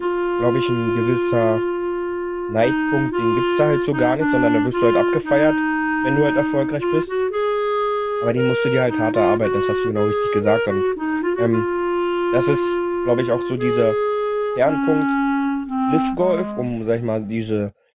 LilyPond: \new Staff \with { instrumentName = "clarinet" } { \time 4/4 \tempo 4 = 115 f'1~ | f'4 dis'4 f'4. dis'8 | d'4 f'4 dis'2~ | dis'4 f'8 fis'8 gis'2 |
ais'4 dis'8 f'8 fis'4 gis'4 | ais'8 fis'8 dis'8 f'16 fis'16 f'2~ | f'2 gis'2 | cis'2 c'4 gis4 | }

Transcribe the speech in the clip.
glaube ich, ein gewisser Neidpunkt, den gibt's da halt so gar nicht, sondern da wirst du halt abgefeiert, wenn du halt erfolgreich bist. Aber den musst du dir halt hart erarbeiten, das hast du genau richtig gesagt. Und ähm, das ist, glaube ich, auch so dieser Kernpunkt Live Golf, um, sag ich mal, diese,